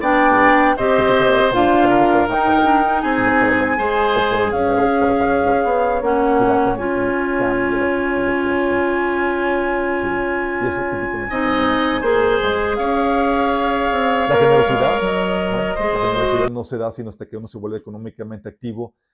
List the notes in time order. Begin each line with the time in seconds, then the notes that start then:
0.00 B3 D4 D5 G5
0.76 C4 G4 C5 D#5
1.52 D4 F4 F5
1.89 A#4
2.28 D#4 G5
2.64 D4
2.83 D#4
3.01 C4 G#4 G#5
3.77 G#3 G#4 C5
4.51 C#4 C#5 F5
5.64 B3
6.01 A#3 C#4 F#5
6.77 C#4 F4 G#5
11.29 C4 D#4 D#5
12.01 A#3 G#4 C5
12.42 G#3
12.75 C#4 C#5 F5
13.91 C4
14.29 A#3 A#4
14.65 G#3
15.00 F#3 D#5
15.75 G#3 G#4 C5
16.16 F#4